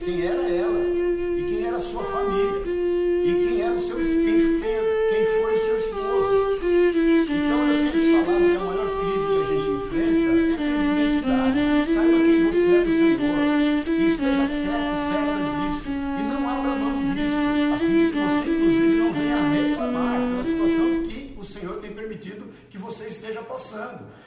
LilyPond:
\new Staff \with { instrumentName = "viola" } { \time 4/4 \tempo 4 = 91 f'2. g'4 | f'2 e'4 a'4~ | a'4 g'4 f'8 e'8 d'4 | e'8 f'8 g'2 e'4 |
d'4 c'8 d'8 e'4 f'8 e'8 | d'4 e'8 cis'8 d'2 | cis'2 d'4 e'8 d'8 | e'4 d'4 b4 e'4 | }